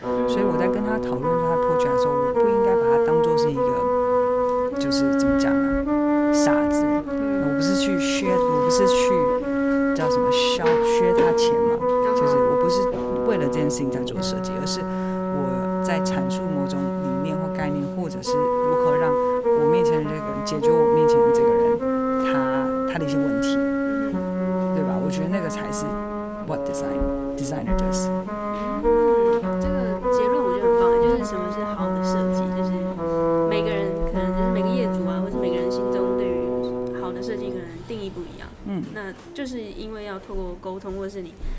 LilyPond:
\new Staff \with { instrumentName = "bassoon" } { \time 4/4 \tempo 4 = 51 b,4 b4 ais4 b4 | cis'4 d'4 cis'4 b4 | cis'8 b8 ais4 b4 b,4 | fis2.~ fis8 b8~ |
b8 ais8 gis8 ais4 c'4 cis'8~ | cis'8 fis4 gis4 cis4 fis8 | gis8 ais8 fis8 b8 ais8 gis8 fis4 | e4 fis4 b,2 | }